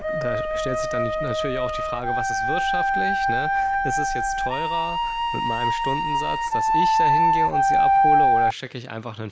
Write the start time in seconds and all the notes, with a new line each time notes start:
0.00 D#5
2.00 G5
4.49 A#5
6.50 A5
7.51 G5